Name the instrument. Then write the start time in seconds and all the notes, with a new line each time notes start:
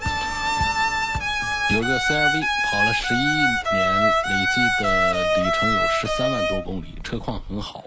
violin
0.00 A5
1.20 G#5
1.82 F#5
2.41 G#5
3.03 F#5
3.65 E5
4.23 F#5
4.83 E5
5.13 D#5
5.42 E5
6.05 D#5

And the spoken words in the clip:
有个 CRV 跑了十一年，累计的里程有十三万多公里，车况很好。